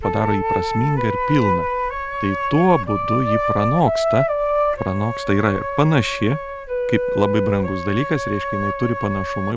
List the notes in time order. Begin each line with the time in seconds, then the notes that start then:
0.02 A4
0.96 B4
1.90 C#5
2.86 D5
3.84 E5
4.28 D5
4.77 C#5
6.67 B4
7.62 C#5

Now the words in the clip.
padaro jį prasmingą ir pilną. Tai tuo būdu ji pranoksta, pranoksta yra ir panaši kaip labai brangus dalykas, reiškia, jinai turi panašumą